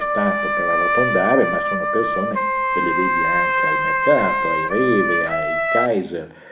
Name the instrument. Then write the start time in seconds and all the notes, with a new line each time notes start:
trumpet
0.00 D5
2.35 C5
4.69 D5
5.29 E5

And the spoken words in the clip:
Stato per arrotondare, ma sono persone, e le vedi anche al mercato, ai Rewe, ai Kaiser,